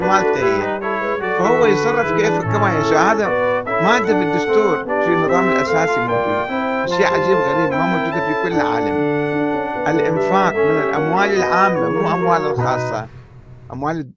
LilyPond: <<
  \new Staff \with { instrumentName = "trumpet" } { \time 4/4 \tempo 4 = 148 b'2 cis''4 d''8 e''8 | b'2 a'2 | d''4 e''4 fis''2 | d''4 e''4 f''4 g''4~ |
g''4 a''2 g''4 | a''4 fis''2.~ | fis''4 e''2 fis''8 e''8 | dis''4 cis''2 b'4 | }
  \new Staff \with { instrumentName = "horn" } { \time 4/4 fis'4 g'4 a'8 b'8 a'4~ | a'4 gis'4 e'2 | b'4 a'2. | g'2 a'4 d''4 |
c''2.~ c''8 ais'8 | a'1 | b'2 a'8 g'8 fis'4~ | fis'4 gis'4 fis'2 | }
  \new Staff \with { instrumentName = "trombone" } { \time 4/4 d'4 e'8 dis'8 e'4 fis'4~ | fis'4 e'8 d'8 cis'2 | fis'4 e'4 d'4 c'4 | d'4 c'4. f'4. |
e'4 f'2 e'4~ | e'4 d'2.~ | d'2 cis'2 | b4. ais16 gis16 ais4 dis'4 | }
  \new Staff \with { instrumentName = "tuba" } { \time 4/4 b8 a8 g4. gis8 fis8 e8 | d4 e4 a,4 a4 | b4 cis'4 d'4 a4 | b4 c'4 a4 ais4 |
c'4 f8 g8 a8 ais8 c'4 | cis'4 d'4 d4 d'8 cis'8 | b8 a8 g4 a4 ais4 | b4 e4 fis4 b,4 | }
>>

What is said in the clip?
مالته هي. فهو يصرف كيف كما يشاء. هذا مادة في الدستور في النظام الأساسي موجودة. فشيء عجيب غريب ما موجودة في كل العالم. الإنفاق من الأموال العامة مو أموال الخاصة أموال